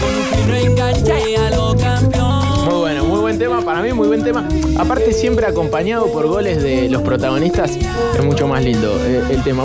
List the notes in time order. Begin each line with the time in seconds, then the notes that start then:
0.00 C4
0.50 B3
1.02 A3
1.49 B3
1.99 C4
2.50 D4
2.98 E4
3.46 F4
3.96 D4
4.44 D#4
4.95 A3
5.95 A#3
6.69 C4
6.94 D4
7.21 D#4
7.43 F4
7.94 A#3
8.92 B3